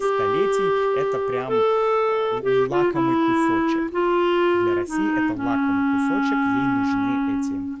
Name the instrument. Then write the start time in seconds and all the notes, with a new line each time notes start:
clarinet
0.00 G4
1.47 A4
2.42 G4
2.70 F4
2.92 E4
3.91 F4
4.86 D#4
5.34 C#4